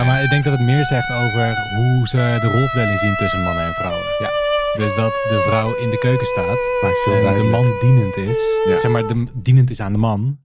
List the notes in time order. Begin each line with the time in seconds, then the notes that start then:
0.00 G5
0.42 F#5
2.15 E5
3.89 D5
4.79 C#5
5.64 B4
8.25 A4